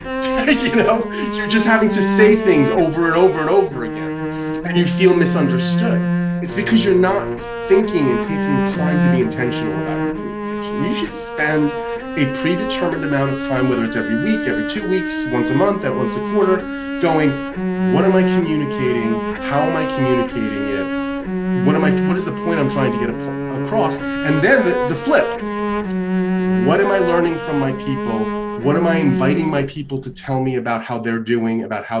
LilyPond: \new Staff \with { instrumentName = "cello" } { \time 4/4 \tempo 4 = 65 c'8 ais8 gis4 g8 a8 ais4 | dis4 f2 ais,4 | ais8 gis8 g8 f8 dis4 gis4 | ais4 c'4 cis'4 d'4 |
dis'4 gis4 cis'4 fis4 | gis4 c'4 cis'4 fis4 | gis4 cis4 cis'8 b8 ais8 gis8 | fis4 b8 ais8 gis4 fis4 | }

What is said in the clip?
you know, you're just having to say things over and over and over again, and you feel misunderstood. It's because you're not thinking and taking time to be intentional about your communication. You should spend a predetermined amount of time, whether it's every week, every two weeks, once a month, at once a quarter, going, what am I communicating? How am I communicating it? What am I, what is the point I'm trying to get across? And then the, the flip. What am I learning from my people? What am I inviting my people to tell me about how they're doing, about how